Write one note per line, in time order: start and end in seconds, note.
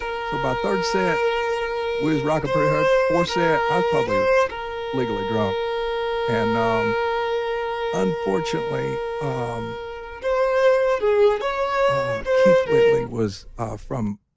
0.00 2.43 A#4
2.45 3.27 C5
3.27 4.08 A#4
4.08 4.49 C5
4.50 10.21 A#4
10.22 10.99 C5
10.99 11.40 G#4
11.40 12.22 C#5
12.25 12.66 C5
12.66 13.06 A#4